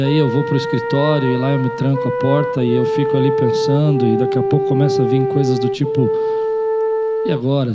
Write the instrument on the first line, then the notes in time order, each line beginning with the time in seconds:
horn
0.02 A#4
1.92 B4
2.58 A4
3.84 G4
5.82 A4